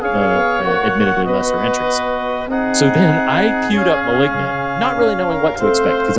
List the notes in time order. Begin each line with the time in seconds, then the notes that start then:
0.00 C#4 G#4 C#5 F5
0.32 B3
0.62 A#3 F#4 F#5
1.24 B3 B4 D#5
2.47 C4 D#4 G#4 F#5
3.72 C#4 F5
4.33 C#3
4.96 C#4
5.27 A#4
5.58 A3 C4 C5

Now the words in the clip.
the uh, admittedly lesser entries. So then I queued up Malignant, not really knowing what to expect because